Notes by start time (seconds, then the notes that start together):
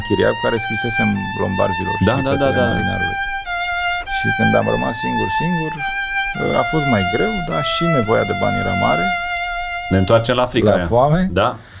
0.00 A#5
0.56 G5
1.14 A5
2.31 G5
3.45 F5
4.05 G5
4.61 A5
5.76 G5
6.34 F5
7.51 E5
8.05 F5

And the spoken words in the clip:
Chiria, cu care scrisesem Lombarzilor Da, și da, Fetele da, da. Marinarului. Și când am rămas singur-singur, a fost mai greu, dar și nevoia de bani era mare. Ne întoarcem la frica La aia. foame? Da.